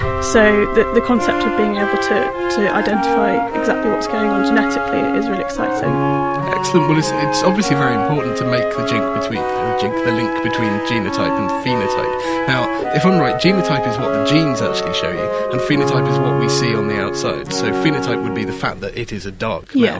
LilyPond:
<<
  \new Staff \with { instrumentName = "flute" } { \time 4/4 \tempo 4 = 103 e''2 f''4 g''4 | gis''4 g''8 f''8 dis''4 f''4~ | f''4. fis''8 gis''4 ais''4 | gis''4 fis''4 dis''4 e''4 |
fis''4 gis''2 a''4~ | a''4 gis''4 fis''4 gis''4 | e''4 dis''2 cis''4~ | cis''2 ais'2 | }
  \new Staff \with { instrumentName = "saxophone" } { \time 4/4 c''1~ | c''4 ais'4. gis'4.~ | gis'4 cis''8 c''8 cis''2 | c''4 cis''4 dis''4 cis''4 |
b'2. cis''4 | b'4. cis''8 dis''2 | cis''2 c''4 gis'4~ | gis'2 fis'2 | }
  \new Staff \with { instrumentName = "clarinet" } { \time 4/4 g'2 f'4 g'4 | f'8 dis'8 cis'4 dis'4 cis'4~ | cis'4. dis'8 f'4 fis'8 f'8 | dis'4 cis'4 gis'2 |
fis'4 e'2. | fis'4 e'4 b'8 a'8 gis'4~ | gis'4 a'4 gis'8 fis'8 f'4~ | f'2 cis'2 | }
  \new Staff \with { instrumentName = "double bass" } { \time 4/4 c'2 d'4 e'4 | f'4 ais4 c'4 cis'4~ | cis'2 cis4 fis4 | gis4 ais4 c'4 cis'4 |
dis'4 e'4 dis'4 cis'4 | dis'4 e'4 b4 c'4 | cis'4 fis4 gis4 cis4~ | cis2 fis2 | }
>>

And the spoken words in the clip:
So the the concept of being able to to identify exactly what's going on genetically is really exciting. Excellent. Well, it's, it's obviously very important to make the jink between uh, jink the link between genotype and phenotype. Now, if I'm right, genotype is what the genes actually show you, and phenotype is what we see on the outside. So phenotype would be the fact that it is a dark yeah.